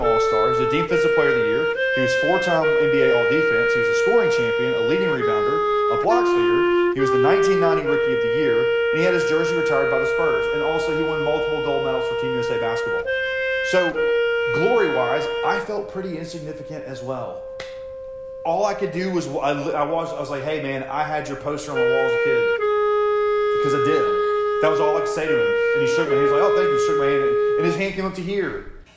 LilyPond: \new Staff \with { instrumentName = "clarinet" } { \time 4/4 \tempo 4 = 69 a'4 ais'4 c''4 ais'4~ | ais'2 gis'4 f'4 | g'4 ais'2.~ | ais'2. c''4 |
ais'2 c''2~ | c''1~ | c''4 ais'4 gis'2~ | gis'4 ais'4 gis'2 | }